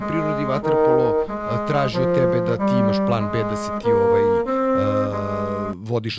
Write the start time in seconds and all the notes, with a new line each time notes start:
0.00 G#3
0.62 D#3
1.27 G#3
1.92 F3
2.58 G3
3.17 G#3
3.83 A#3
4.44 C4
5.11 G#3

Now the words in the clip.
prirodi vaterpolo uh, traži od tebe da ti imaš plan B, da se ti ovaj uh, vodiš